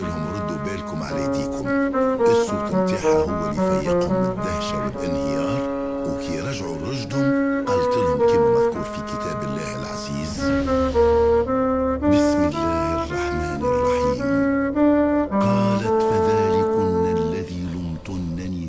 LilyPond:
\new Staff \with { instrumentName = "bassoon" } { \time 4/4 \tempo 4 = 110 gis2 cis4 cis'8 c'8 | ais8 gis8 fis8 dis8 gis8 fis8 f8 fis8 | gis4 cis2.~ | cis4 cis'4 b4 ais4 |
gis2. cis'8 c'8 | ais4 c'4 d'4 e'4 | f'4 b4 cis'4 d'4 | g4 a2. | }